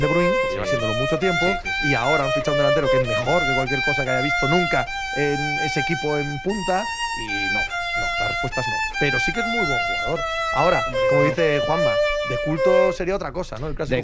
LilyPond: \new Staff \with { instrumentName = "violin" } { \time 4/4 \tempo 4 = 148 c''4. d''8 dis''4 f''4 | g''4 f''8 dis''8 d''4 c''8 dis''8 | f''4 g''4 f''2 | g''1 |
ais''2 g''4 f''4~ | f''4 a''4 g''4 f''4~ | f''4 e''2 c''4 | d''2. c''4 | }